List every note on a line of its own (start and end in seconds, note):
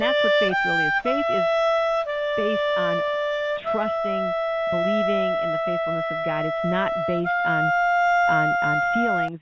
0.00 0.50 D5
0.50 1.02 G5
1.03 2.05 E5
2.05 3.61 D5
3.64 7.23 E5
7.23 9.28 F5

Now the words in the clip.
that's what faith really is. Faith is based on trusting believing in the faithfulness of God. It's not based on on on feelings.